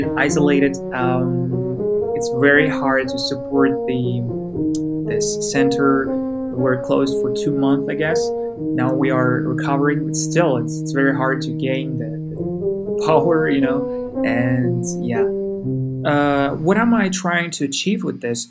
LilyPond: \new Staff \with { instrumentName = "tuba" } { \time 4/4 \tempo 4 = 119 dis8 f8 fis4 f4 fis8 gis8 | ais4 c'4 cis'4 ais4 | fis8 f8 dis4 gis4 ais4 | c'4 cis'4 gis2 |
ais4 dis2.~ | dis1~ | dis8 f8 g8 gis8 ais4 b4 | c'4 f4 g4 c4 | }